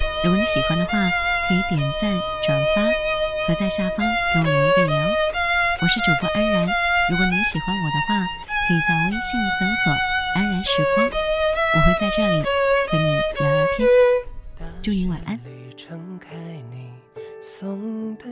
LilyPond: \new Staff \with { instrumentName = "violin" } { \time 4/4 \tempo 4 = 135 dis''2 f''2 | dis''1~ | dis''4 f''4 cis''4 dis''4 | f''4 fis''8 f''8 dis''4 f''4 |
fis''8 gis''8 ais''2 gis''4~ | gis''8 fis''2.~ fis''8 | cis''4 dis''4 e''4 dis''4 | cis''4 dis''4 cis''4 b'4 | }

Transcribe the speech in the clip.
如果你喜欢的话，可以点赞、转发和在下方给我留一个言哦。我是主播安然，如果你也喜欢我的话，可以在微信搜索“安然时光”，我会在这里和你聊聊天。祝你晚安。